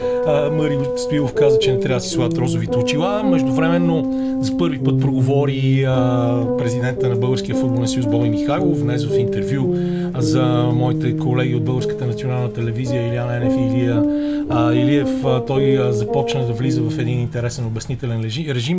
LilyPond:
\new Staff \with { instrumentName = "tuba" } { \time 4/4 \tempo 4 = 112 b2~ b8 a8 g8 fis8 | e4 b4 c'2~ | c'4 c2 c'4 | b4 g4 c'4 d'4 |
d4 g4 f4 dis4~ | dis2 gis2 | cis'4 c'4 d'4 dis'8 d'8 | c'8 ais8 gis4 ais4 dis4 | }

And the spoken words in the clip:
Мари Стоилов каза, че не трябва да си слагат розовите очила. Междувременно за първи път проговори президента на Българския футболен съюз Боли Михайлов, днес в интервю за моите колеги от Българската национална телевизия Иляна Енев и Илия Илиев. Той започна да влиза в един интересен обяснителен режим.